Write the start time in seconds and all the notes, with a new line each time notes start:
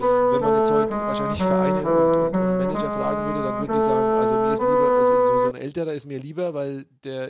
0.00 B3
0.40 A3
0.89 G#3
1.38 F#3
1.83 E3
2.32 F#3
2.73 G#3
3.67 A3
4.58 B3